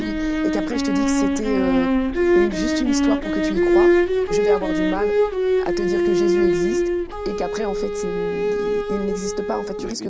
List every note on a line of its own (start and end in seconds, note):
0.00 0.71 D#4
0.72 1.42 C#4
1.42 2.13 C4
2.14 2.50 F4
2.52 2.85 D#4
2.85 3.20 C#4
3.22 3.55 D#4
3.55 4.07 F4
4.07 4.24 F#4
4.26 4.61 G#4
4.61 4.96 D#4
4.96 5.31 G#4
5.31 5.65 F#4
5.65 7.06 F4
7.10 9.92 G#4